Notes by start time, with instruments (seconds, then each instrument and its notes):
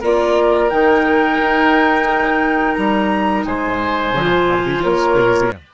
0.00 bassoon A#3, clarinet F4, oboe A#4, flute D5
0.70 bassoon D#3, clarinet D#4, flute G5
1.39 bassoon D#4
2.74 bassoon G3, flute A#5
3.45 bassoon G#3, oboe C5, flute G#5
4.15 bassoon F3, clarinet F4
4.83 bassoon A#3, oboe A#4, flute C#5